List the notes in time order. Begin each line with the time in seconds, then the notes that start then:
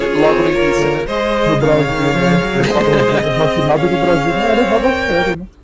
0.00 C#4 F4 G#4 C#5
0.23 C4
0.53 A#3 A#4
1.06 G#3 G#4 C5 D#5
1.60 C#3 C#5 F5
1.87 D#3
2.14 F3
2.43 F#3
2.66 G#3 C5 D#5
3.21 C4 D#5
3.75 C#4 C#5 F5
4.28 C4
4.82 A#4 G5
5.11 A#3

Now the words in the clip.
logo no início, né? No Brasil, é. O, o vacinado no Brasil não é levado a sério, né?